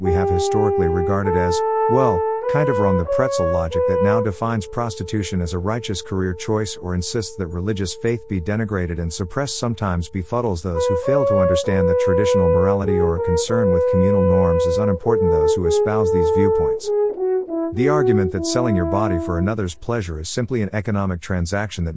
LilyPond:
\new Staff \with { instrumentName = "horn" } { \time 4/4 \tempo 4 = 98 g'2 a'2 | b'4 cis''4 b'4 a'4~ | a'1~ | a'1~ |
a'4. b'8 cis''4 b'4~ | b'4 gis'8 ais'8 b'2~ | b'8 a'4 gis'8 a'4. gis'8 | fis'8 e'8 fis'4 e'2 | }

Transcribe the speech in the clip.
we have historically regarded as, well, kind of wrong the pretzel logic that now defines prostitution as a righteous career choice or insists that religious faith be denigrated and suppressed sometimes befuddles those who fail to understand that traditional morality or a concern with communal norms is unimportant those who espouse these viewpoints. The argument that selling your body for another's pleasure is simply an economic transaction that